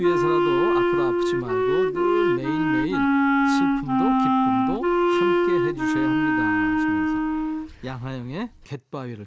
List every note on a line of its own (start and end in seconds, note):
0.00 1.43 F4
1.44 1.91 F#4
1.91 2.39 F4
2.39 2.87 D#4
2.87 3.83 C#4
3.83 4.78 C4
4.79 5.74 F4
5.75 7.65 D#4